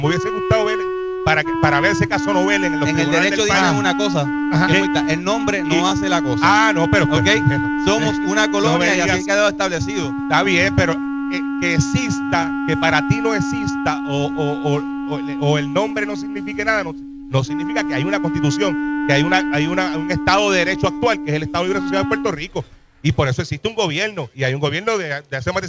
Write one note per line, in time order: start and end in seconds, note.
0.03 1.41 F#4
1.41 2.08 E4
2.08 3.48 D4
3.50 4.20 C#4
4.20 5.23 D4
5.23 5.54 C#4
5.54 9.72 D4
9.74 17.41 C#4
17.45 21.64 D4
21.64 22.34 C#4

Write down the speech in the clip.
Me hubiese gustado ver para, para ver ese caso Nobel en los En el derecho dicen una cosa. Que muy el nombre no hace la cosa. Ah, no, pero. pero, okay? Somos eh, una colonia no y así quedó establecido. Está bien, pero eh, que exista, que para ti no exista o, o, o, o el nombre no signifique nada, no, no significa que hay una constitución, que hay, una, hay una, un Estado de Derecho actual, que es el Estado Libre Social de Puerto Rico. Y por eso existe un gobierno, y hay un gobierno de, de hace más de